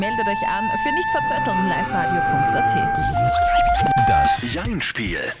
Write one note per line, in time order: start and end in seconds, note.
0.00 1.88 A5
1.88 3.12 G5
3.12 3.74 F5
3.74 4.36 G5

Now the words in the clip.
Meldet euch an für nicht verzötteln liveradio.at. Das Jein-Spiel.